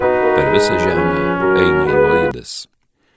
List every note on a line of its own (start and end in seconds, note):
0.00 0.21 B3
0.00 0.94 D#4
0.00 0.44 F#4
0.00 1.39 B4
0.21 0.45 A#3
0.44 0.69 G#3
0.44 1.37 G#4
0.70 0.93 F#3
0.93 1.39 F3
0.93 1.88 C#4
1.39 1.85 F#3
1.39 2.09 F#4
1.39 1.85 A#4
1.85 2.31 G#3
1.85 2.31 B3
1.85 2.31 B4
2.11 2.31 F4